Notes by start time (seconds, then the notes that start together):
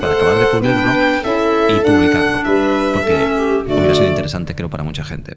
0.00 A3 A4 C5 F#5
0.60 B3 D4 B4 G5
1.22 C#4 E4 A4 E5
1.83 D4 F#5
2.43 G3 B4 E5
3.03 A3 C#4 A4
3.37 G4
3.65 D3 A3 F#4 D5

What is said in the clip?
para acabar de pulirlo y publicarlo. Porque Hubiera sido interesante, creo, para mucha gente.